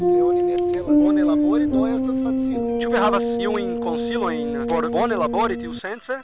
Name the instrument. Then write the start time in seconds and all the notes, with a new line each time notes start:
tuba
0.00 F4
0.86 D4
1.70 C4
2.52 A#3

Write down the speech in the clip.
Se oni ne celas bone labori, do estas facile. Ĉu vi havas iujn konsilojn por bone labori tiusence?